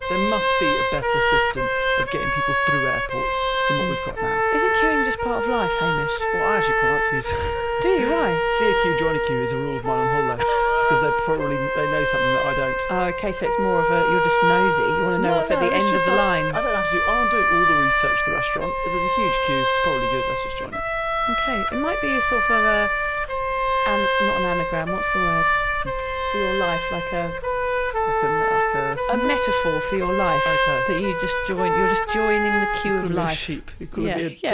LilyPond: \new Staff \with { instrumentName = "oboe" } { \time 4/4 \tempo 4 = 58 c''4 ais'8 c''8 cis''4 c''4 | a'4 ais'4 a'4 ais'4~ | ais'4. a'8 ais'4 c''4~ | c''4 ais'2 c''4 |
d''2 c''2 | e''4 d''4. c''4. | d''4 c''4. b'8 a'4 | b'4 c''4 b'8 a'8 gis'4 | }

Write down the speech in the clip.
There must be a better system of getting people through airports than Mm. what we've got now. Isn't queuing just part of life, Hamish? Well, I actually quite like queues. Do you? Why? See a queue, join a queue is a rule of mine on holiday because they probably they know something that I don't. Oh, okay, so it's more of a you're just nosy. You want to know what's at the end of the I- line. I don't have to do. I don't do all the research. The restaurants. If there's a huge queue, it's probably good. Let's just join it. Okay, it might be a sort of a, an not an anagram. What's the word for your life? Like a Like a like a, a metaphor for your life. Okay. That you just join. You're just joining the queue It of could be a life. sheep. It could Yeah, be a yeah.